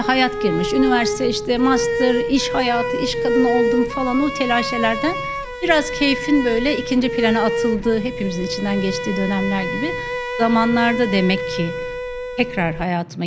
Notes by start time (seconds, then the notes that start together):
0.00 G#4
1.56 A#4
2.35 B4
3.12 A#4
3.89 C#5
5.44 B4
7.01 A#4
7.82 B4